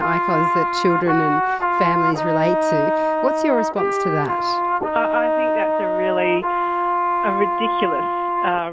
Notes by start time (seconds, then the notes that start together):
0.00 F4
1.07 F#4
1.60 F4
2.15 D#4
3.76 G4
4.27 F4
4.83 D#4
6.42 F4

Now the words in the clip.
icons that children and families relate to. What's your response to that? I think that's a really a ridiculous uh,